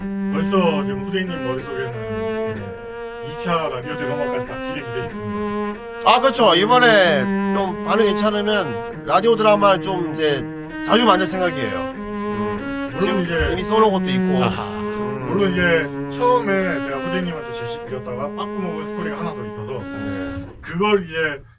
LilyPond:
\new Staff \with { instrumentName = "cello" } { \time 4/4 \tempo 4 = 94 g2 c'8 ais8 a4 | ais2 b4 c'8 ais8 | gis4 ais4 dis4 g4 | gis4 ais4 dis2~ |
dis8. dis'4 c'4 gis4 cis'16~ | cis'16 c'8 ais8 gis8 fis4 gis4 cis16~ | cis2 cis'8 c'8 ais4 | gis2. cis'4 | }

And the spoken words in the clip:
벌써 지금 후대님 머릿속에는 예. 2차 라디오 드라마까지 다 기획이 돼 있습니다. 아, 그렇죠. 이번에 좀 반응 괜찮으면 라디오 드라마를 좀 이제 자주 만들 생각이에요. 음. 물론 이제- 이미 써놓은 것도 있고. 아하. 음. 물론 이제 처음에 제가 후대님한테 제시 드렸다가 빠꾸 먹은 스토리가 하나 더 있어서 네. 그걸 이제